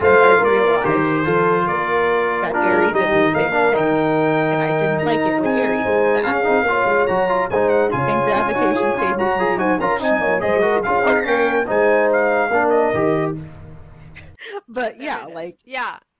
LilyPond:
<<
  \new Staff \with { instrumentName = "trumpet" } { \time 4/4 \tempo 4 = 144 f''4 d''4 c''2 | d''2 ais'4 dis''4 | f''4 g''2. | ais''4 gis''2 f''4~ |
f''4 ais''4 gis''8 fis''8 gis''4~ | gis''2 ais''4 gis''8 ais''8 | gis''4 dis''4 f''4 g''4 | gis''4 f''4. dis''4. | }
  \new Staff \with { instrumentName = "horn" } { \time 4/4 c''4 ais'2 a'4 | ais'2 f'4 g'4 | ais'1~ | ais'4 gis'4 c''4 gis'4 |
cis''2 c''4 cis''4~ | cis''2. c''8 ais'8 | dis''8 cis''8 c''8 ais'8 gis'4 ais'4 | c''2 ais'2 | }
  \new Staff \with { instrumentName = "trombone" } { \time 4/4 f'2 g'4 f'4~ | f'2 d'4 dis'4~ | dis'8 d'8 dis'2.~ | dis'2. cis'8 dis'8 |
f'4 fis'8 f'8 dis'4 f'4~ | f'8 fis'8 gis'8 f'8 fis'8 gis'8 fis'8 f'8 | dis'4 gis'8 fis'8 f'8 dis'8 cis'4 | dis'2 d'4 g'4 | }
  \new Staff \with { instrumentName = "tuba" } { \time 4/4 a4 ais4 dis4 f4 | ais2~ ais8 gis8 g8 dis8 | ais4 dis2. | dis'4 c'4 gis4 cis'8 c'8 |
ais8 gis8 fis4 gis4 cis4 | cis'8 dis'8 f'8 cis'8 fis'8 f'8 dis'8 cis'8 | c'8 ais8 gis4 cis'8 c'8 ais4 | gis2 ais4 dis4 | }
>>